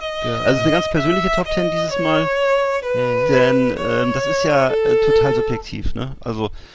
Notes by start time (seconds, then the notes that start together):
0.00 D#5
0.96 E5
1.45 D#5
1.90 C#5
2.82 B4
3.76 C#5
4.68 A4